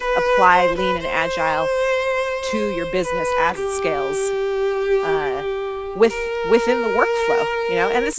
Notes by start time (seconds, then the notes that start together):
0.00 B4
0.50 C5
0.75 B4
1.00 C5
3.03 B4
3.55 G4
6.09 A#4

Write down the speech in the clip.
Apply lean and agile to your business as it scales uh, with within the workflow. You know, and this